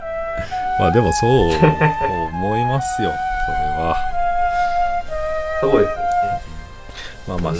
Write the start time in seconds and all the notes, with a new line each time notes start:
0.00 E5
0.49 F#5
0.92 G#5
1.37 A5
2.31 G#5
2.76 F#5
4.11 F5
5.08 D#5
5.95 F5